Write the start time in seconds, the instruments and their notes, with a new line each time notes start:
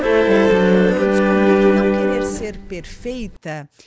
0.00 cello A3 E4, violin A4, clarinet C5
0.26 cello G3
0.50 cello F#3 D4
0.95 cello G3, violin G4, clarinet B4